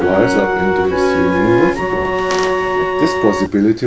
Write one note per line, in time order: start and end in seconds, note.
0.00 0.89 F#3
0.00 0.43 C#4
0.00 0.88 A#4
0.00 0.87 F#5
0.44 1.31 F#4
0.88 1.76 C#4
0.88 1.75 B4
0.88 1.75 G#5
1.33 1.76 F4
1.75 3.46 F#3
1.75 3.46 F#4
1.75 3.46 C#5
1.75 3.46 A#5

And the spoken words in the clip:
rise up into his union with God. This possibility